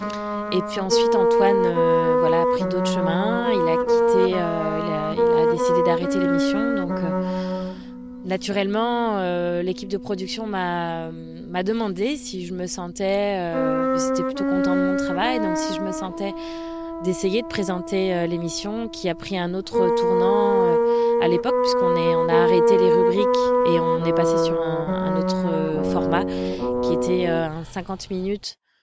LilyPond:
\new Staff \with { instrumentName = "bassoon" } { \time 4/4 \tempo 4 = 70 gis4 ais4 b4 fis4 | b8 ais8 gis4 ais8 b8 cis'4 | fis4 b2.~ | b2.~ b8. c'16~ |
c'8. cis'4 dis'4 e'4~ e'16~ | e'2. ais4~ | ais4 b4 ais4 b4 | e4 fis4 fis,4 b,4 | }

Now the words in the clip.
Et puis ensuite Antoine, euh, voilà, a pris d'autres chemins. Il a quitté, euh, il a, il a décidé d'arrêter l'émission. Donc euh, naturellement, euh, l'équipe de production m'a m'a demandé si je me sentais, euh, ils étaient plutôt contents de mon travail, donc si je me sentais d'essayer de présenter euh, l'émission qui a pris un autre tournant euh, à l'époque puisqu'on est on a arrêté les rubriques et on est passé sur un, un autre euh, format qui était euh, un 50 minutes